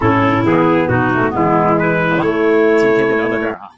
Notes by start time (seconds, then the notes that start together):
0.00 A2 C#4 E4 A4
0.43 E3 B3 G#4
0.88 B2 D#4 F#4
1.13 A3
1.29 E3 G#3 B3 E4
1.78 E4 B4
2.21 A3 C#5